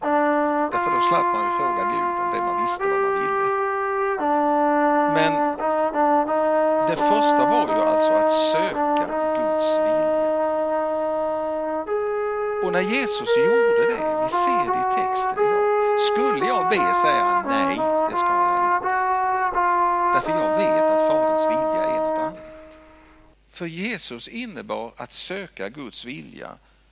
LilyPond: \new Staff \with { instrumentName = "trombone" } { \time 4/4 \tempo 4 = 86 d'4 f'2. | g'2 d'2 | dis'8 d'8 dis'4 d'4 dis'4~ | dis'8 d'8 dis'2.~ |
dis'4 gis'2 ais'4 | dis'8 f'8 fis'4 gis'4. fis'8 | f'4 cis'8 dis'8 f'4 fis'4 | f'4 dis'2. | }